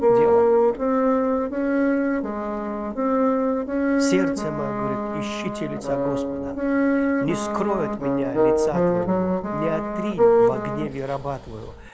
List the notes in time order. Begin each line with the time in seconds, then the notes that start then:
0.00 A#3
0.77 C4
1.50 C#4
2.22 G#3
2.94 C4
3.66 C#4
4.35 G#3
5.82 C#3
6.55 C#4
7.26 G#3
7.98 C#3
8.33 D#3
8.72 F3
9.06 F#3
9.42 G#3
10.16 A#3
10.50 G#3